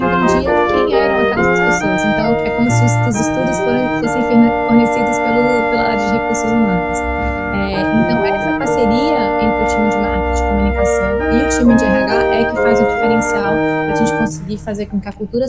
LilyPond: <<
  \new Staff \with { instrumentName = "trumpet" } { \time 4/4 \tempo 4 = 134 c''4 d''4 dis''4 f''4 | g''4 f''2 g''4~ | g''4 f''2.~ | f''1~ |
f''4~ f''16 g''2 f''8.~ | f''1~ | f''4 g''4 gis''4 g''4 | f''2 g''2 | }
  \new Staff \with { instrumentName = "horn" } { \time 4/4 gis'8 g'8 f'4 ais'4 gis'4 | ais'1~ | ais'1~ | ais'1~ |
ais'1~ | ais'1 | d''4 dis''4 c''4 g'4 | c''4 ais'2. | }
  \new Staff \with { instrumentName = "trombone" } { \time 4/4 f'8 dis'8 d'8 c'8 ais4 c'8 d'8 | dis'2 d'4 dis'4~ | dis'4 d'2.~ | d'1~ |
d'4~ d'16 dis'2 d'8.~ | d'1 | ais'2 dis'2~ | dis'4 d'4 dis'4 d'4 | }
  \new Staff \with { instrumentName = "tuba" } { \time 4/4 f4 ais8 gis8 g4 f4 | dis4 ais4 ais,4 dis8 f8 | g8 dis8 ais2.~ | ais1~ |
ais4~ ais16 dis8 f8 g8 dis8 ais8.~ | ais1~ | ais4 dis'4 c'4 ais4 | gis4 ais4 dis2 | }
>>